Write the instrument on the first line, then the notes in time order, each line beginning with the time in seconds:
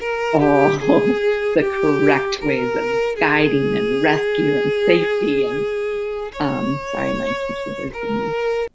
violin
0.00 A#4
0.39 G4
0.80 G#4
1.59 G4
2.41 A#4
3.15 G#4
6.32 C#5
7.93 A#4